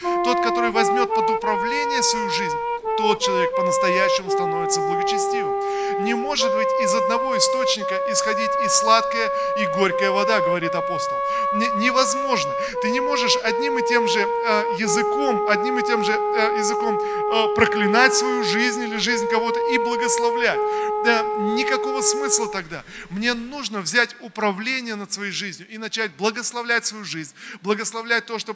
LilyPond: \new Staff \with { instrumentName = "saxophone" } { \time 4/4 \tempo 4 = 85 f'4 g'8 a'8 ais'2 | a'8 b'8 c''4 g'2~ | g'4 c''2 cis''4~ | cis''2 c''4 cis''4~ |
cis''2 b'4 ais'4~ | ais'4 gis'2.~ | gis'2. ais'4~ | ais'4 gis'2. | }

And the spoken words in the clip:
тот, который возьмет под управление свою жизнь, тот человек по-настоящему становится благочестивым. Не может быть из одного источника исходить и сладкая, и горькая вода, говорит апостол. Невозможно. Ты не можешь одним и тем же э, языком, одним и тем же э, языком э, проклинать свою жизнь или жизнь кого-то и благословлять. Никакого смысла тогда. Мне нужно взять управление над своей жизнью и начать благословлять свою жизнь, благословлять то, что